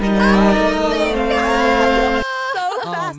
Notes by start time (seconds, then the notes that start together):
0.00 G3 D#4 A#4 D#5
0.57 A3
1.12 C4 C5 F5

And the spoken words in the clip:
Bingo. Oh. That was so Oh, fast.